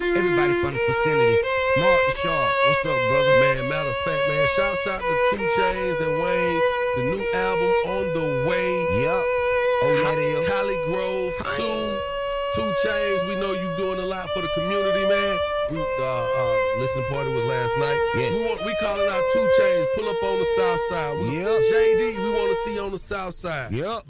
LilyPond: \new Staff \with { instrumentName = "violin" } { \time 4/4 \tempo 4 = 84 f'4 ais'4 c''4 cis''4 | c''4 cis''2 b'8 ais'8 | b'2 ais'4 b'4~ | b'1 |
cis''1 | d''2 c''2 | ais'2 dis''8 d''16 c''4~ c''16 | ais'2 a'4 ais'4 | }